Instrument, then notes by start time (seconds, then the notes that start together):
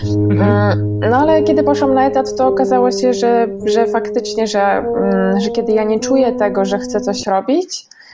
tuba
0.00 G#2
1.20 G#3
2.41 G3
3.59 G#3
4.79 A#3
6.00 B3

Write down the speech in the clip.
Mhm. Mm, no ale kiedy poszłam na etat, to okazało się, że, że faktycznie, że, mm, że kiedy ja nie czuję tego, że chcę coś robić,